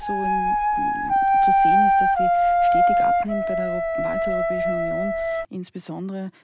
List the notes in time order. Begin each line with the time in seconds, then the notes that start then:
0.00 G#5
1.09 G5
2.15 F5
3.27 E5